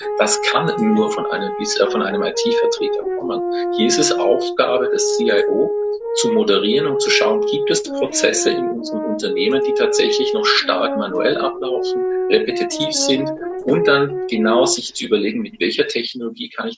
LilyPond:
\new Staff \with { instrumentName = "horn" } { \time 4/4 \tempo 4 = 130 gis'1 | fis'8 gis'8 ais'4 gis'8 fis'8 f'4~ | f'2 gis'2~ | gis'4 ais'4 gis'2~ |
gis'4 cis'8 dis'8 f'4 dis'4 | gis'2. cis'4 | dis'8 f'8 fis'2 f'8 dis'8 | cis'8 dis'8 f'16 fis'16 gis'4 fis'8 f'4 | }